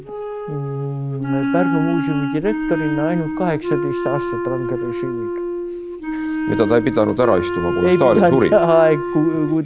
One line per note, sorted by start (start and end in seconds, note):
0.00 1.20 G#4
1.20 2.40 C#4
2.41 3.60 D#4
3.60 5.99 F4
5.99 7.18 D#4
7.18 9.58 F4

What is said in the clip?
mm, Pärnu muuseumi direktorina ainult kaheksateist aastat range režiimiga mida ta ei pidanud ära istuma, kuna ei Stalin suri. aeg, kui